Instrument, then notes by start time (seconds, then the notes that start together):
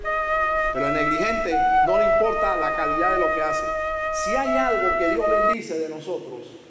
flute
0.03 D#5
0.73 E5
1.49 F#5
1.86 E5
2.23 D#5
4.43 E5
5.19 D#5